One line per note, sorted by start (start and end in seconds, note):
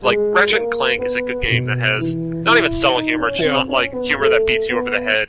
0.02 0.50 G#3
0.50 0.98 A#3
0.98 1.48 B3
1.50 1.97 B2
1.97 2.45 E3
2.45 2.94 E4
2.94 3.18 D#4
3.19 3.42 C#4
3.42 3.67 C4
3.68 3.92 C#4
3.92 4.16 B3
4.19 4.69 A3
4.69 5.15 B3